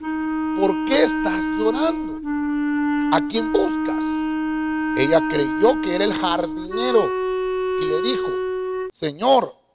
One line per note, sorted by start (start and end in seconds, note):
0.00 2.21 D#4
2.21 3.32 D4
3.32 6.66 D#4
6.67 8.89 F#4